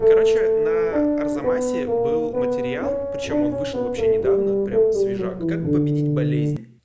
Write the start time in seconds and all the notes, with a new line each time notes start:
0.00 A3
0.92 D4
1.43 B3
1.87 A#3
2.33 B3
2.81 C#4
3.30 D4
3.50 C#4
3.73 B3
3.97 A3
4.23 G3
4.72 A3
4.93 G3
5.17 F#3
5.39 E3
5.64 D3